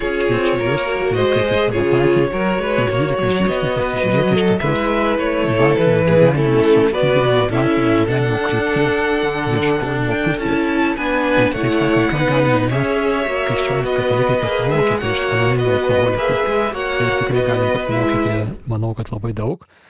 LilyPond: <<
  \new Staff \with { instrumentName = "violin" } { \time 4/4 \tempo 4 = 104 cis''2 dis''4 cis''4~ | cis''2 dis''2 | e''4 cis''4 b'4 a'4 | d''4 e''4 fis''2~ |
fis''4. g''8 a''4 gis''4 | fis''2 e''2 | dis''4. e''8 fis''4 dis''4 | e''4 fis''4 dis''4 e''4 | }
  \new Staff \with { instrumentName = "violin" } { \time 4/4 gis'4 ais'4 c''4 gis'4 | ais'8 b'8 cis''4. b'4 a'8 | b'4. a'4 gis'8 e'4 | b'4 a'2.~ |
a'2. b'4 | cis''4 b'4 cis''2 | b'2 cis''4 b'4~ | b'4 cis''4 b'2 | }
  \new Staff \with { instrumentName = "viola" } { \time 4/4 f'4. fis'4 gis'8 f'4 | fis'1 | e'2. cis'4 | fis'4 e'4 d'2~ |
d'2 e'4 d'4 | e'4 dis'4 gis'4 fis'4~ | fis'4 gis'4 fis'2 | gis'4 fis'2 e'4 | }
  \new Staff \with { instrumentName = "cello" } { \time 4/4 cis'8 c'8 ais4 gis4 cis4 | fis8 gis8 ais8 fis8 b4 fis4 | gis4 a4 e4 a4 | b4 cis'4 d'2 |
d4 d'4 cis'4 b4 | a4 b4 cis'4 ais4 | b4 ais8 gis8 ais4 b4 | ais8 gis8 ais4 b4 gis4 | }
>>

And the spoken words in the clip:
kviečiu jūs, e, kaip ir save patį, į 12 žingsnių pasižiūrėti iš tokios dvasinio gyvenimo, suaktyvinimo, dvasinio gyvenimo krypties ieškojimo pusės. Ir kitaip sakant, ką galime mes, krikščionys katalikai, pasimokyti iš anoniminių alkoholikų. Ir tikrai galim pasimokyti, manau, kad labai daug,